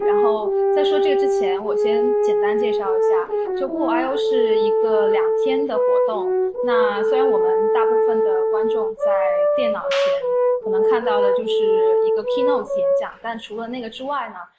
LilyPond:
\new Staff \with { instrumentName = "horn" } { \time 4/4 \tempo 4 = 147 gis'4 g'2. | gis'2. a'4 | gis'8 fis'8 e'4 a'2~ | a'2 b'4 fis'4 |
b'4 a'2.~ | a'2 d''2 | cis''4 b'4 a'4 b'4 | a'2 b'4 cis''4 | }